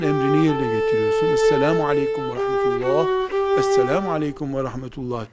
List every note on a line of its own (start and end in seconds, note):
0.00 0.47 G4
0.47 2.34 A4
2.34 2.81 G4
2.83 3.29 F#4
3.30 4.24 G4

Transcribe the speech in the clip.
emrini yerine getiriyorsun. Esselamu aleyküm ve rahmetullah. Esselamu aleyküm ve rahmetullah